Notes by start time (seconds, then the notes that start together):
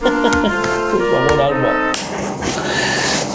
0.00 A#3 D4 F4 A#4
0.47 A3 F4 C5
0.97 A#3 A#4 D5
1.47 C4 D#4 A4 D#5